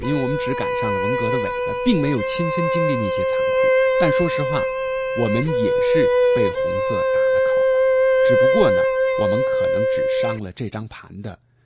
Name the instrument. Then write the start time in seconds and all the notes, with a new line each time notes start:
violin
0.01 B4
2.17 C5
5.46 B4
6.54 C5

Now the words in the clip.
因为我们只赶上了文革的尾巴，并没有亲身经历那些残酷。但说实话，我们也是被红色打了口了。只不过呢，我们可能只伤了这张盘的